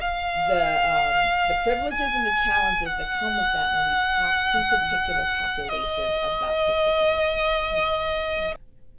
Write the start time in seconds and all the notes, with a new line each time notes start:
0.00 F5
1.90 G#5
2.85 F#5
5.68 D#5